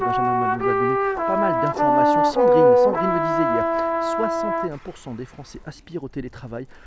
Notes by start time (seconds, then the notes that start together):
0.00 F#4
0.59 G4
1.17 E4
1.77 D4
2.33 B3
2.94 E4